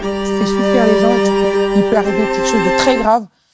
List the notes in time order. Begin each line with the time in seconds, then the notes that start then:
0.00 G3 G4 D5 A#5
2.04 C4 C5 A5